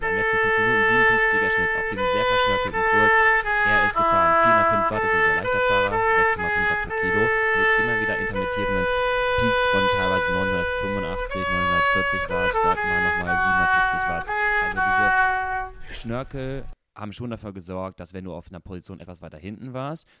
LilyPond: \new Staff \with { instrumentName = "oboe" } { \time 4/4 \tempo 4 = 122 a'1 | b'4. a'4. gis'4 | e'2 a'4 b'4 | a'4 gis'4 a'2~ |
a'4 b'2.~ | b'2. cis''4~ | cis''4 b'8 a'8 gis'4 fis'4~ | fis'4 gis'4 fis'2 | }